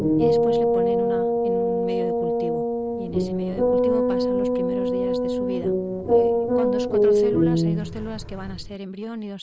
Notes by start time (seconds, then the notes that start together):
0.00 D#3
0.19 A#3
3.13 F#3
3.57 B3
5.62 F#3
6.07 A#3
6.47 B3
6.90 G#3
7.33 E3